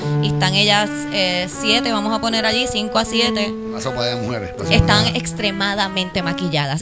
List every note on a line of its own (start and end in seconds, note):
0.00 0.74 D3
0.74 1.51 D4
1.53 2.30 C#4
2.34 3.06 B3
3.06 3.83 A3
3.83 4.59 B3
4.62 5.37 E3
5.37 5.76 E4
5.76 6.15 D#4
6.16 6.53 C#4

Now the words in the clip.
Y están ellas eh, siete, vamos a poner allí, cinco a siete. Una sopa de mujeres. Están una- extremadamente maquilladas.